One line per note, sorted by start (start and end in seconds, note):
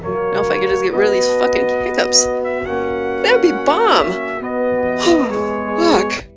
0.00 0.92 F#3
0.00 0.88 A#3
0.00 5.27 F#4
0.00 0.91 C#5
0.88 2.65 B3
0.88 2.66 B3
0.88 2.43 D#5
2.43 2.65 E5
2.65 4.40 A#3
2.65 4.40 C#4
2.65 3.97 F#5
3.97 4.41 E5
4.40 5.28 B3
4.40 6.16 B3
4.40 5.29 D#5
5.27 6.19 G#3
5.27 6.15 G#4
5.27 6.17 C#5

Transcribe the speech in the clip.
Now if I could just get rid of these fucking hiccups. That'd be bomb. Fuck.